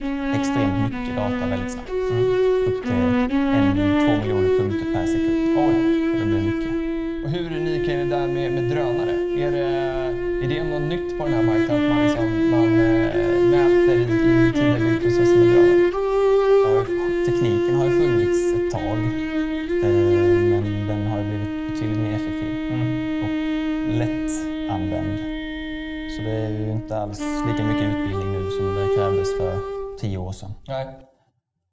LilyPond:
\new Staff \with { instrumentName = "viola" } { \time 4/4 \tempo 4 = 64 cis'4 b4 fis'4 b8 cis'8 | d'8 fis'8 e'2. | f'1 | e'8 d'8 e'4 f'4 e'8 d'16 e'16 |
f'4 g'4 f'2 | dis'4 f'4 dis'2~ | dis'1~ | dis'4 d'4 g'2 | }